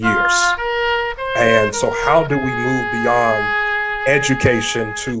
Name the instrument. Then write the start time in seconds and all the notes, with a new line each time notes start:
oboe
0.02 F4
0.57 A#4
1.17 C5
1.72 A#4
2.29 G#4